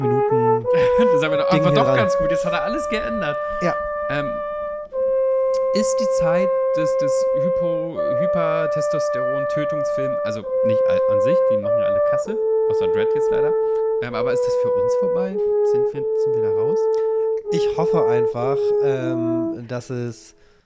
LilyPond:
\new Staff \with { instrumentName = "horn" } { \time 4/4 \tempo 4 = 98 gis'8 a'8 b'4 cis''2 | d''1 | c''1~ | c''4 d''2.~ |
d''4 c''2 d''4 | a'2. b'4~ | b'4 gis'4 a'2~ | a'8 gis'8 a'4 gis'4 e'4 | }